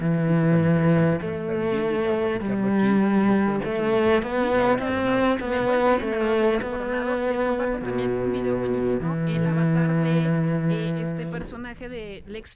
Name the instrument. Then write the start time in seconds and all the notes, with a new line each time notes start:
cello
0.00 E3
1.21 A3
2.39 G3
3.64 A3
4.22 B3
4.78 C4
5.39 B3
6.01 A3
6.62 B3
7.81 B2
9.00 E3